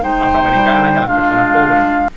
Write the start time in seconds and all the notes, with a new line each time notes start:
0.00 G#3 D#4 C5 G5
0.53 G3
1.05 G#3 D4 F4 F5